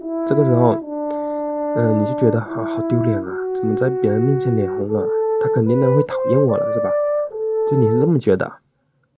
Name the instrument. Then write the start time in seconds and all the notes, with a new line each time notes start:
horn
0.00 E4
0.81 D4
2.45 E4
3.25 F#4
4.88 A4
5.65 B4
6.08 C5
6.48 D5
7.30 A4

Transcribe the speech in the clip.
这个时候，嗯，你就觉得啊好丢脸啊，怎么在别人面前脸红了？他肯定呢会讨厌我了，是吧？就你是这么觉得。